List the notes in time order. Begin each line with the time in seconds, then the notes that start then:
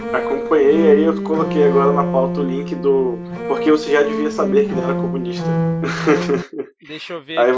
0.00 A#3
0.68 G3
1.37 F3
3.36 A#3
4.04 A3
4.37 G3
4.72 F3
5.39 E3
6.06 F3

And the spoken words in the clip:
Acompanhei, aí eu coloquei agora na pauta o link do. Porque você já devia saber que ele era comunista. Deixa eu ver aí aqui.